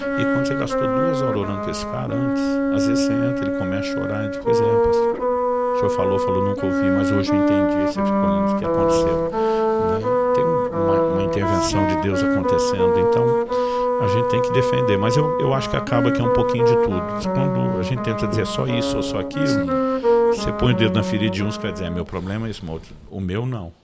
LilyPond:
\new Staff \with { instrumentName = "bassoon" } { \time 4/4 \tempo 4 = 87 cis'4 c'4 gis4 cis'4~ | cis'2~ cis'8 ais4 b8~ | b4. cis'4 d'4 g8~ | g8 e4 a4 b4 e8~ |
e8 e'8 dis'8 cis'8 b8 ais4 b8~ | b2~ b8 gis8 cis'8 b8 | ais8 gis8 fis4 gis4 cis4 | cis'8 c'8 ais8 gis8 fis4 gis4 | }